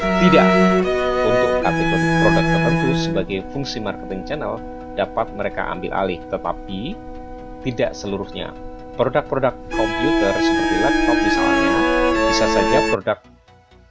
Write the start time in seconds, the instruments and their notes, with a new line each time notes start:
0.00 cello F#3, viola F#4, violin A#4 E5
0.80 cello B3, violin B4 D#5
1.60 cello E3, viola E4, violin G#5
3.23 cello B3, viola D#4, violin F#5
9.71 viola E4, cello E4, violin G#5
10.55 cello D#4
11.34 cello C#4, violin C#5
11.73 cello B3
12.14 cello A3, violin A5